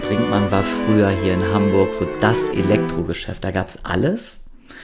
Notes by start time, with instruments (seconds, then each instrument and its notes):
0.00 cello B3, viola D4, violin F#4 D5
0.48 cello G#3, viola B3, violin E4 E5
0.76 violin D5
0.99 cello A3, viola A3, violin C5
2.03 cello D#3, violin F#4
2.19 viola F#3
2.31 violin B4
2.42 violin A4
2.53 cello E3, viola B3, violin E4 G4